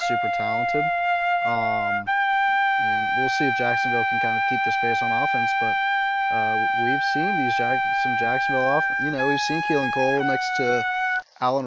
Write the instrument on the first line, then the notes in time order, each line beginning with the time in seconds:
trumpet
0.00 F5
2.06 G5
9.17 G#5
10.19 F#5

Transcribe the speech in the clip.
super talented. Um, and we'll see if Jacksonville can kind of keep the space on offense. But uh, we've seen these Jack- some Jacksonville off. You know, we've seen Keelan Cole next to Allen